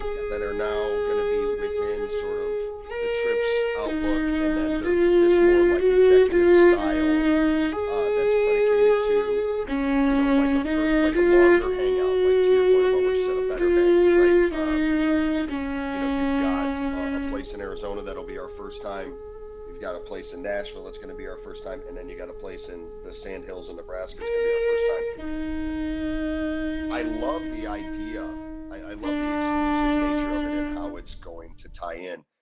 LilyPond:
\new Staff \with { instrumentName = "viola" } { \time 4/4 \tempo 4 = 62 gis'2. ais'4 | dis'4 f'4 fis'8 f'8 dis'4 | gis'2 cis'4 dis'8 f'8 | fis'2 f'4 dis'4 |
cis'2 gis'2~ | gis'1~ | gis'4 ais'4 dis'2~ | dis'2 d'2 | }